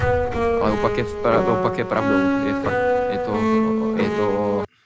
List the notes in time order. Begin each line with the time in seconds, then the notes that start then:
0.00 B3
0.33 A#3
0.66 G#3
1.35 F#3
1.98 C#4
2.66 B3
3.32 A3
4.01 G#3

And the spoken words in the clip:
ale opak je, pra, opak je pravdou, je fakt, je to, je to